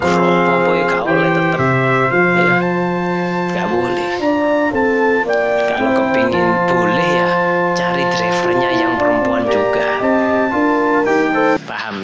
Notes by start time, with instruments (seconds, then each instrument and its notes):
0.00 tuba F3, trombone C4, horn G#4, trumpet F5
1.04 tuba E3, trombone G4, horn C5, trumpet G5
1.58 tuba C3, trumpet E5
2.10 tuba F3, trombone F4, trumpet F5
2.60 trumpet A5
3.70 tuba F4
4.19 tuba D4, horn D5, trumpet A#5
4.71 tuba C4, horn A4, trumpet A5
5.23 tuba A#3, horn D5, trumpet G5
5.77 tuba C4, trombone E4, horn C5
6.31 tuba F3, trombone F4, trumpet A5
8.43 tuba F4
8.69 tuba E4
8.96 tuba D4, horn D5
9.20 tuba C4
9.45 tuba A#3, trombone G4, trumpet A#5
9.98 tuba C4, horn D#5, trumpet A5
10.51 tuba D4, trombone F4, horn A#4
11.05 tuba D#4, trombone G4, trumpet G5
11.33 trombone A4, horn C5